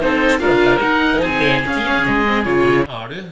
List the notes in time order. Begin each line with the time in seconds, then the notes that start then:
0.00 C4 D#4 A4 C5
0.39 D4 F4 A#4 F5
0.80 D#4 F#5
1.21 C4 G#4 G#5
1.63 C#4 F5
2.05 G#3 D#5
2.27 C4
2.44 C#3 F4 C#5